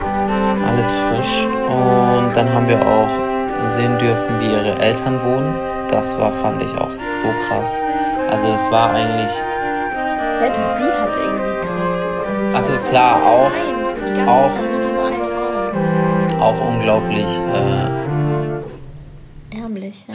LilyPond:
<<
  \new Staff \with { instrumentName = "flute" } { \time 4/4 \tempo 4 = 103 g'8 a'8 b'4 c''4 d''4 | e''2 d''2 | dis''1 | ais''4 g''4 gis''8 g''8 f''4 |
g''2 f''4 dis''4 | d''2 c''2 | ais'4 c''4 d''4 c''4 | ais'4 a'4 g'4 f'4 | }
  \new Staff \with { instrumentName = "flute" } { \time 4/4 d'4 g'4. fis'8 g'4~ | g'1~ | g'1 | ais'2 c''4. ais'8~ |
ais'4 dis''4. d''4 c''8~ | c''4 b'4 g'4 f'4 | g'4 f'2 g'4~ | g'4. f'4 e'8 d'4 | }
  \new Staff \with { instrumentName = "cello" } { \time 4/4 b8 c'8 d'4 c'4 b4 | c'2 d'2 | c'1 | f'4 dis'2 f'4~ |
f'4 dis'8 d'8 c'8 d'8 dis'8 g'8 | gis'4 g'8. f'16 dis'4 d'8 c'8 | d'4 c'4 ais4 g4 | c'2~ c'8 ais8 a4 | }
  \new Staff \with { instrumentName = "double bass" } { \time 4/4 g2 a4 g4 | c'2 b2 | c'1 | d'4 dis'8 d'8 c'4 d'4 |
dis'8 d'8 c'8 ais8 a8 b8 c'4 | f4 g4 c'8 ais8 gis4 | g4 a4 ais4 e4~ | e4 f4 c4 d4 | }
>>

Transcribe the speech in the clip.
Alles frisch. Und dann haben wir auch sehen dürfen, wie ihre Eltern wohnen. Das war, fand ich auch so krass. Also das war eigentlich Selbst sie hat irgendwie krass gewohnt. Also, ich. Also meine, es klar, war so auch- klein, für die ganze auch- Familie nur ein Raum. auch unglaublich äh, Ärmlich, ja.